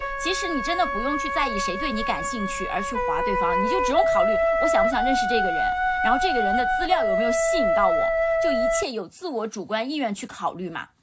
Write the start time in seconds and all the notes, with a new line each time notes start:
0.00 C#5
2.94 B4
3.93 E5
4.91 F#5
6.88 E5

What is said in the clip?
其实你真的不用去在意谁对你感兴趣而去划对方，你就只用考虑我想不想认识这个人，然后这个人的资料有没有吸引到我，就一切有自我主观意愿去考虑嘛。